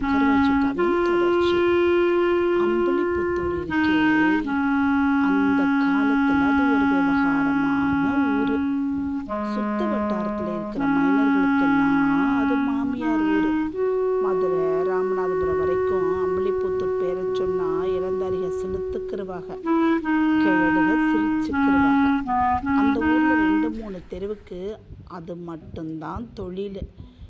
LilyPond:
\new Staff \with { instrumentName = "clarinet" } { \time 4/4 \tempo 4 = 81 cis'4 f'2.~ | f'4 dis'4 cis'2~ | cis'1~ | cis'8 gis2 cis'4.~ |
cis'4. dis'4 fis'4.~ | fis'1~ | fis'2~ fis'8 e'8 dis'4~ | dis'4 cis'4 b8 cis'8 dis'4 | }